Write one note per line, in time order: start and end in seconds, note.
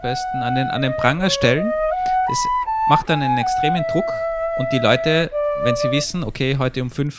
0.00 0.75 F#5
0.75 1.12 D#5
1.16 1.53 C#5
1.54 1.91 D#5
1.91 2.27 F#5
2.27 2.64 B5
2.65 3.03 A5
3.07 3.41 G#5
3.41 3.76 F#5
3.76 5.26 E5
5.31 6.06 D5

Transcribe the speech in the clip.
besten, an den, an den Pranger stellen? Das macht dann einen extremen Druck und die Leute wenn Sie wissen, okay, heute um fünf